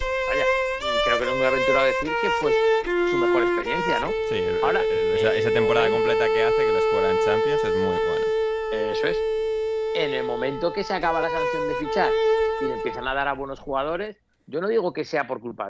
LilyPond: \new Staff \with { instrumentName = "violin" } { \time 4/4 \tempo 4 = 147 c''2 d''4 c''4~ | c''4 ais'4 a'4 f'4~ | f'4 ais'4 a'2~ | a'1~ |
a'1~ | a'1~ | a'2. b'4~ | b'4 a'2. | }